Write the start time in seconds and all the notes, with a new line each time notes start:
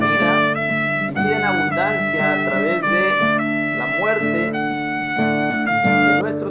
0.00 D5
0.54 E5
1.15 F#5
1.71 E5
2.81 D5
3.38 E5
4.53 F#5
5.66 F5